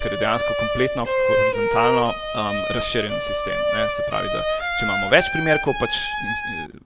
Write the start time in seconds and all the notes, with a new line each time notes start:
0.00 D5
1.05 C5
1.53 A#4
2.05 D#5
3.08 D5
4.11 D#5
4.59 F5
5.14 G5
5.66 G#5